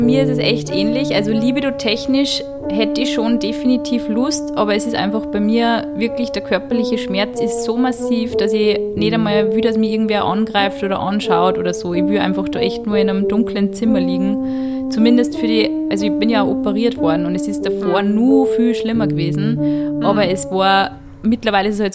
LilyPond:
\new Staff \with { instrumentName = "tuba" } { \time 4/4 \tempo 4 = 92 d4 d'4 cis'2 | d'1~ | d'4~ d'16 cis'4 b4 ais8.~ | ais16 b8 a8 gis8 e8 a4.~ a16~ |
a16 cis'4 a4 d'4 ais8 a16~ | a16 g4 c'4.~ c'16 d'8 dis'8~ | dis'8 d'8 c'4 d'4 g4 | a4 d4 d'4 cis'4 | }